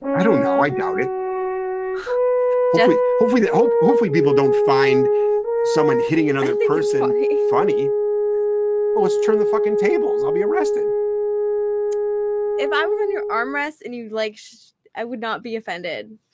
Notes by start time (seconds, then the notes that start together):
0.02 C#4
0.67 F#4
2.06 B4
3.44 A#4
4.07 G#4
5.44 A#4
6.14 G#4